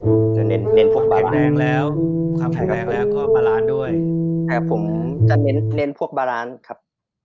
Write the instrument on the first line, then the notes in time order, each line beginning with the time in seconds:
tuba
0.03 A2
0.63 A3
1.30 D3
1.94 E3
2.60 F#3
2.91 G#3
3.23 A3
3.86 E3
5.18 A2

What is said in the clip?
จะเน้นเน้นพวกคบาวามแข็งแรง balance แล้ว ใช่ครับ ความใช่แข็งครับแรงแล้วก็ balance ด้วย แต่ผม จะเน้นเน้นพวก balance ครับ